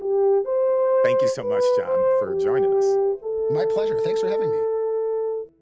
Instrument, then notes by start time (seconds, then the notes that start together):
horn
0.00 G4
0.45 C5
1.38 B4
1.84 C5
2.25 G4
3.22 A4